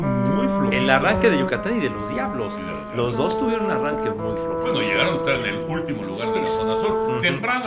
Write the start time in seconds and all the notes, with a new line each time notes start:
0.00 G3
1.05 F#3
1.52 G#3
3.11 A3
4.16 E3
6.20 A3